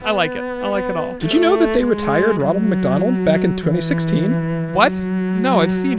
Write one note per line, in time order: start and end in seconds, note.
0.01 1.21 B3
1.23 1.79 A3
1.79 2.39 G#3
2.42 3.62 F#3
3.62 4.80 E3
4.80 5.98 F#3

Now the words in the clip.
I like it. I like it all. Did you know that they retired Ronald McDonald back in 2016? What? No, I've seen